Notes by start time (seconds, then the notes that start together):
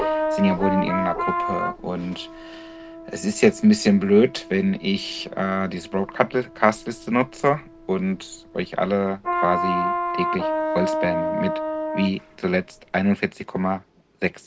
0.00 D#4
0.60 D4
0.87 E4
1.18 F4
1.73 E4
9.25 F4
10.39 D#4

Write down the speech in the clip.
sind ja wohl in irgendeiner Gruppe. Und es ist jetzt ein bisschen blöd, wenn ich äh, diese Broadcast-Liste nutze und euch alle quasi täglich voll spamme mit wie zuletzt 41,6